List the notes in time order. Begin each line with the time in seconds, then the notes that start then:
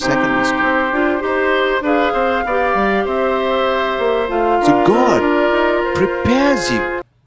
0.00 C3 D#4 G4 C5
0.61 C4
0.91 D4 F4
1.19 D#4 G4 C5
1.81 D4 G#4 B4 F5
2.12 C4 C5
2.44 B3 G4 D5
2.74 G3
3.05 C4 C5 E5
3.99 A#3
4.27 A3 F4 F5
4.60 D4 A#4
4.91 C4 D#5
5.18 D4 D5
5.51 D#4
5.83 F4 C5
6.44 G#4